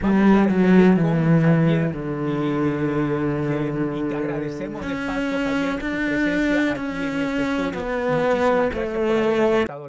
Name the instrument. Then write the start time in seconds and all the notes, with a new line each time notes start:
cello
0.02 G3
0.48 F#3
0.96 E3
1.92 D3
4.82 C#4
5.81 D4
6.76 C#4
7.73 B3
8.73 A3